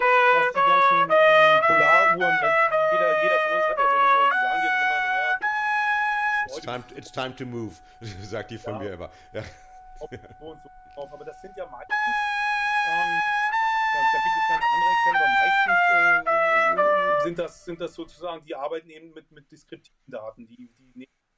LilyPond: \new Staff \with { instrumentName = "trumpet" } { \time 4/4 \tempo 4 = 111 b'4 cis''4 dis''4 e''4 | fis''8 e''8 dis''2 cis''4 | fis''2 gis''2 | fis''1~ |
fis''1~ | fis''2 gis''2~ | gis''4 a''2 ais''4 | g''4 f''4 e''4 d''4 | }